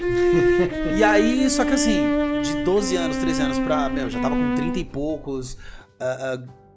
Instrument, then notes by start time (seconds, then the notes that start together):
viola
0.00 F4
0.70 D#4
1.36 D4
2.78 C4
4.12 B3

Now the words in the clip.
e aí, só que assim, de 12 anos, 13 anos pra, meu, já tava com 30 e poucos, uh, uh,